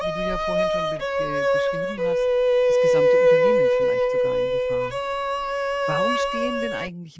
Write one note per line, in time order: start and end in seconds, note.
0.00 0.98 D#5
0.99 1.97 C#5
1.97 4.90 B4
4.90 6.87 C#5